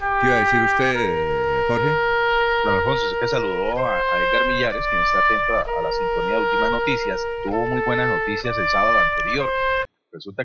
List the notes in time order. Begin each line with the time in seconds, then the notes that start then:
0.00 G4
0.94 A#4
3.76 C5
4.70 D5
5.66 A#4
7.51 A4
8.43 D5
9.38 C5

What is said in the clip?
¿qué iba a decir usted, Jorge? Don Alfonso, sé que saludó a, Edgar Millares, quien está atento a, la sintonía de últimas noticias. Tuvo muy buenas noticias el sábado anterior. Resulta